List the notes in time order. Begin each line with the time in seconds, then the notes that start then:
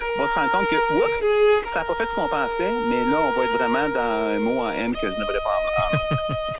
0.00 A#4
1.21 G#4
1.64 A#4
4.94 D#5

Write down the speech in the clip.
on va se rendre compte que oups, ça n'a pas fait ce qu'on pensait, mais là, on va être vraiment dans un mot en M que je n'aimerais pas en, en autre.